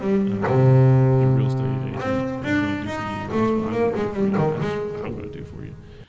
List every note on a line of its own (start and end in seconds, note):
0.00 0.43 G3
0.46 1.99 C3
1.99 2.42 C4
2.43 2.86 D4
2.86 3.29 D#4
3.31 3.71 A3
3.71 3.93 A#3
3.95 4.13 G#3
4.13 4.35 G3
4.37 4.59 D#3
4.60 5.03 G#3